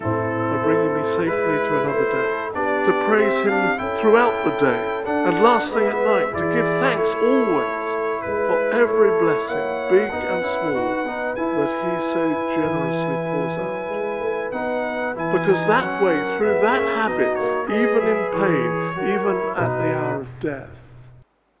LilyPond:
<<
  \new Staff \with { instrumentName = "trumpet" } { \time 4/4 \tempo 4 = 95 a'2 b'4 c''4 | d''4 e''8 f''8 g''2 | fis''4 e''4 d''4 cis''4~ | cis''4 b'4 cis''4 fis''4~ |
fis''2 gis''2~ | gis''2. fis''4 | gis''4 fis''4 e''4 dis''8 cis''8 | dis''8 e''8 cis''2 b'4 | }
  \new Staff \with { instrumentName = "horn" } { \time 4/4 e'2 b'4. a'8 | g'2 a'2~ | a'4 b'4 gis'4 a'4~ | a'4 b'4 a'4 cis''4 |
b'1~ | b'1~ | b'4. ais'8 gis'4 fis'4 | b'2 ais'4 fis'4 | }
  \new Staff \with { instrumentName = "trombone" } { \time 4/4 c'2 e'2 | d'4 c'8 d'8 e'2 | d'4 b4 e'2~ | e'1 |
dis'8 e'8 fis'8 dis'8 e'2~ | e'2. dis'4 | e'8 dis'8 cis'4 b8 cis'8 dis'4 | gis'2 fis'8 e'8 dis'4 | }
  \new Staff \with { instrumentName = "tuba" } { \time 4/4 a,4 a4 gis4 a4 | b4 c'4 cis'2 | d'4 gis4 e4 a4~ | a4 gis4 a4 ais4 |
b8 cis'8 dis'8 b8 e'2 | e4. fis8 gis8 a8 b4 | e4 fis4 gis8 ais8 b8 ais8 | gis8 fis8 e4 fis4 b,4 | }
>>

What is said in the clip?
for bringing me safely to another day, to praise Him throughout the day, and last thing at night, to give thanks always for every blessing, big and small, that He so generously pours out. Because that way, through that habit, even in pain, even at the hour of death,